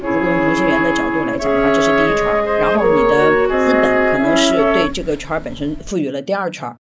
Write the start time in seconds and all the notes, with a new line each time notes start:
0.00 C#3 E4 G#4 C#5
1.38 C#4 G#4 C#5 E5
2.07 G#3 D#5
2.45 C5
2.77 A#3 C#5
3.15 F#4
3.48 C4 G#4 D#5
4.17 C#4 E4 E5
4.53 A4 C#5